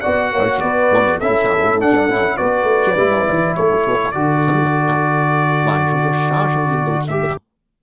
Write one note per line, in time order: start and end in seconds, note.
0.00 0.32 B3
0.00 1.20 F#4
0.00 0.30 D5
0.00 0.59 F#5
0.32 0.62 A#3
0.32 0.61 C#5
0.60 1.20 B3
0.60 1.18 B4
0.60 1.18 D5
1.18 1.80 C#4
1.18 1.79 E4
1.18 2.36 A4
1.18 1.79 E5
1.79 2.09 D4
1.79 2.10 D4
1.79 2.37 F#5
2.10 2.38 C#4
2.10 2.37 E4
2.37 2.62 B3
2.37 2.96 F#4
2.37 3.55 B4
2.37 3.54 D5
2.62 2.92 A3
2.95 3.25 G3
2.95 4.14 E4
3.29 3.56 E3
3.55 4.14 A3
3.55 7.37 A4
3.55 4.11 C#5
4.11 7.37 D3
4.11 7.08 F#4
4.11 7.05 D5
7.07 7.37 G4
7.07 7.36 E5